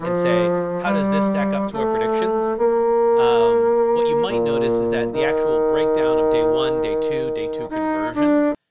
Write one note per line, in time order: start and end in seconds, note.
0.00 0.84 F3
0.84 1.70 G3
1.73 2.57 A3
2.57 4.28 A#3
4.28 5.12 A#2
5.12 7.69 D#3
7.69 8.12 D#4
8.14 8.55 D4